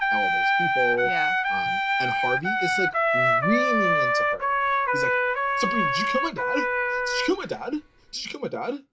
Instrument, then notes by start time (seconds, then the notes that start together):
trumpet
0.00 G5
0.97 F#5
1.44 G5
2.43 F#5
2.93 E5
3.41 D5
4.40 C#5
4.86 B4
5.35 C#5
6.36 B4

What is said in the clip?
all those people. Yeah. Um, and Harvey is like reaming into her. He's like, Sabrina, did you kill my dad? Did you kill my dad? Did you kill my dad?